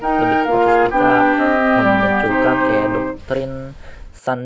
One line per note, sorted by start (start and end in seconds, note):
0.00 0.45 D#4
0.00 0.48 D#4
0.00 0.66 A#4
0.00 0.44 G5
0.44 0.90 A#3
0.44 0.92 F4
0.44 0.89 F5
0.66 0.88 G#4
0.89 1.36 B3
0.89 1.58 D4
0.89 3.15 G4
0.89 1.35 G5
1.37 1.82 C4
1.37 1.82 D#5
1.58 2.03 C4
1.82 2.24 G3
1.82 2.27 D5
2.05 2.25 B3
2.24 3.14 C3
2.24 3.15 D#4
2.24 3.19 C5